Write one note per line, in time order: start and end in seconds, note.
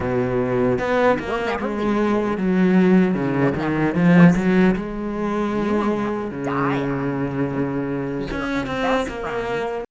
0.00 0.78 B2
0.78 1.18 B3
1.19 1.58 A#3
1.59 2.37 G#3
2.37 3.14 F#3
3.14 3.53 C#3
3.55 3.94 D#3
3.95 4.34 F3
4.35 4.75 F#3
4.75 6.31 G#3
6.31 8.28 C#3
8.31 8.66 C#4
8.66 9.06 C4
9.08 9.85 A#3